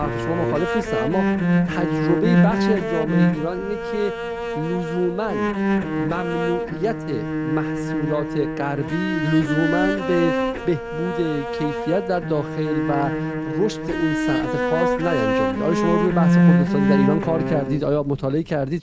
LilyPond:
\new Staff \with { instrumentName = "cello" } { \time 4/4 \tempo 4 = 108 ais,4 ais8 a8 g8 f8 dis4 | f8 g8 a8 f8 ais2~ | ais4. gis8 g8 dis8 ais4 | dis1 |
dis'4 d'4 c'4 ais4~ | ais2 dis2~ | dis4 dis'4 b4 c'4 | gis4 f4 g4 c4 | }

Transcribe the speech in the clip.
حرف شما مخالف نیستم اما تجربه بخشی از جامعه ایران اینه که لزوما ممنوعیت محصولات غربی لزوما به بهبود کیفیت در داخل و رشد اون صنعت خاص نینجامید آیا شما روی بحث خودروسازی در ایران کار کردید؟ آیا مطالعه کردید